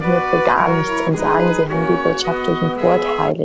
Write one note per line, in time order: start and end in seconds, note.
0.00 0.56 B3
0.00 0.83 F#4
0.00 0.56 B4
0.00 0.55 D5
0.56 1.12 F#3
0.56 1.11 A#4
0.56 1.12 C#5
0.84 1.12 E4
1.11 1.70 G#3
1.11 1.67 D#4
1.11 1.67 G#4
1.11 1.68 B4
1.67 2.22 A#3
1.67 2.22 C#4
1.67 2.78 F#4
1.67 2.23 C#5
2.22 2.75 B3
2.22 3.32 B3
2.22 2.76 D#5
2.75 3.30 G#3
2.75 3.32 G#4
2.75 3.31 E5